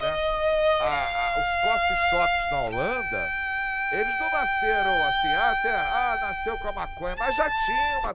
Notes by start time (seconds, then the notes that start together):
0.00 D#5
0.90 F5
2.71 G5
7.16 A5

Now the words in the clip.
né? A- a- os coffee shops na Holanda, eles não nasceram assim, ah, até, ah, nasceu com a maconha, mas já tinha uma